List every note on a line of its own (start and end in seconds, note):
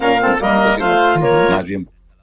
0.00 0.36 A#2
0.00 0.18 C#4
0.00 0.21 A#4
0.00 0.37 F5
0.20 0.39 C4
0.20 0.41 A4
0.39 0.78 G3
0.39 0.79 A#3
0.39 0.79 A#4
0.39 0.80 D#5
0.78 1.18 A3
0.78 1.59 F4
0.78 1.19 C5
0.78 1.20 F5
1.21 1.59 A#3
1.21 1.59 A#4
1.21 1.59 C#5